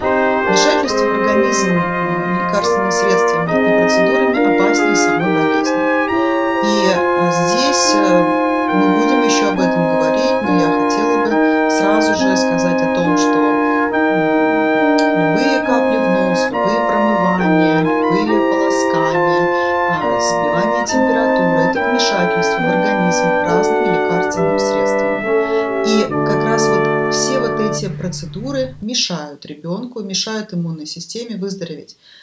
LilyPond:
<<
  \new Staff \with { instrumentName = "trumpet" } { \time 4/4 \tempo 4 = 69 c''4 dis''2 d''4 | dis''4 f''4 g''8 gis''8 ais''4 | gis''2 g''4 gis''4~ | gis''4 g''4 gis''2 |
g''2 gis''4 ais''4 | g''8 gis''16 b''16 ais''4 a''4 ais''4 | a''4 g''2 fis''4 | e''2 d''2 | }
  \new Staff \with { instrumentName = "horn" } { \time 4/4 g'4 c''2 ais'4 | gis'8 g'8 f'4 ais'8 c''8 cis''8 c''8~ | c''2 ais'4 c''4 | ais'2 c''4 ais'4~ |
ais'2 c''4 d''4 | ais'4 c''2 d''4 | c''4 ais'8 a'8 b'4 fis'4 | b'4 a'8 g'8 fis'2 | }
  \new Staff \with { instrumentName = "trombone" } { \time 4/4 dis'8 d'8 c'4 f'2 | dis'4 ais'8 gis'8 g'2 | f'2. dis'4 | f'4 dis'2 f'4 |
dis'2. f'4 | dis'8 f'8 g'4 f'2 | dis'4 e'4 d'2~ | d'4 cis'4 a2 | }
  \new Staff \with { instrumentName = "tuba" } { \time 4/4 c'8 ais8 gis8 g8 f4 ais4 | c'4 d'4 dis'4 e'4 | f'4 dis'4 d'4 c'4 | d'4 dis'4 c'4 d'4 |
dis'4 d'4 c'4 ais4 | dis'4 e'4 f'4 ais4 | c'4 cis'4 b4 a4 | g4 a4 d2 | }
>>